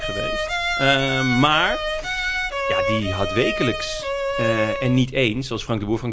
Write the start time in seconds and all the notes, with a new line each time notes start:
0.00 D#5
0.48 F5
0.98 F#5
1.51 D#5
2.03 F#5
2.51 C#5
3.01 D#5
4.02 C#5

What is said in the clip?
geweest. Eh, maar ja, die had wekelijks Eh, en niet één, zoals Frank de Boer. Frank